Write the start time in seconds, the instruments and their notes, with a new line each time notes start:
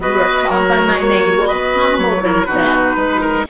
0.00 bassoon B3, clarinet F#4, oboe B4, flute D#5
0.49 bassoon F#3, oboe A#4, flute C#5
0.99 bassoon A#3, oboe C#5
1.47 bassoon B3, oboe B4, flute D#5
1.97 bassoon F#3, flute C#5
2.21 clarinet E4, oboe A#4
2.44 bassoon B2, clarinet D#4, oboe F#4, flute B4
2.96 bassoon G#3, oboe B4
3.20 oboe A#4